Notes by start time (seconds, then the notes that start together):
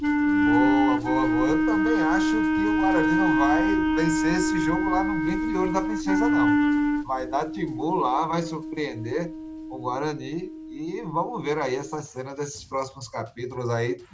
0.00 D4
1.03 D#4
6.04 D4
7.03 D#4